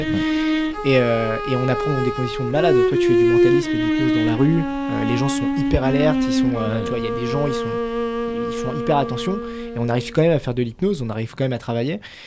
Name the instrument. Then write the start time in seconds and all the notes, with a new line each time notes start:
viola
0.00 D#4
0.73 G#4
2.55 F#4
2.92 F4
3.62 D#4
4.36 C#4
5.83 C4
6.54 A#3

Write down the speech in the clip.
Ouais. Et, euh, et on apprend dans des conditions de malade. Toi, tu fais du mentalisme et de l'hypnose dans la rue. euh, les gens sont hyper alertes. Ils sont, euh, Ouais. tu vois, il y a des gens, ils sont, ils font hyper attention. Et on arrive quand même à faire de l'hypnose. On arrive quand même à travailler.